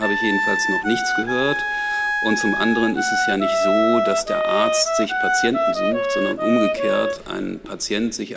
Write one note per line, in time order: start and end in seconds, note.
0.00 0.83 A5
0.83 1.25 F#5
1.25 2.94 G#5
2.95 3.37 F#5
3.39 4.23 E5
4.25 4.84 D#5
4.84 5.06 E5
5.08 5.50 F#5
5.53 5.74 E5
5.74 5.92 D#5
5.92 6.35 C#5
6.37 6.76 D#5
6.76 7.18 C#5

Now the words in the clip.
habe ich jedenfalls noch nichts gehört. Und zum anderen ist es ja nicht so, dass der Arzt sich Patienten sucht, sondern umgekehrt ein Patient sich